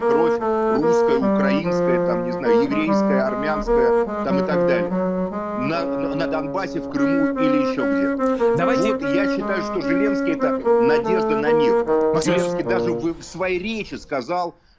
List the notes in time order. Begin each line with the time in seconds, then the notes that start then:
0.00 A#3
0.39 A3
0.80 A#3
1.20 G3
1.63 F3
2.43 A#3
2.70 G#3
2.86 G3
3.24 G#3
3.65 A#3
4.06 G#3
4.28 F#3
4.49 F3
4.89 F#3
5.30 G#3
5.71 C#3
6.94 C#4
7.34 C4
7.77 C#4
8.17 C4
8.38 A#3
8.58 C4
9.00 C#4
9.39 G#3
9.79 C#4
10.38 C4
10.63 A#3
11.02 A3
11.44 A#3
11.85 D#3
12.24 F3
12.63 A#2